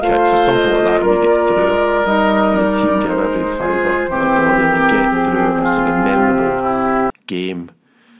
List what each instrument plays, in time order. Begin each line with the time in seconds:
0.00 bassoon A3, clarinet F4, oboe C5, flute F5
0.53 flute D#5
1.01 bassoon A#3, oboe A#4, flute D5
1.54 bassoon G#3
2.04 bassoon G3, clarinet D#4, flute D#5
2.56 flute D5
3.06 bassoon G#3, flute C5
3.59 clarinet F4, oboe G#4
4.07 bassoon E3, clarinet C4, oboe G4
4.59 flute A#4
5.10 bassoon F3, flute G#4
5.62 oboe F4
6.10 bassoon C3, flute G4
6.62 oboe E4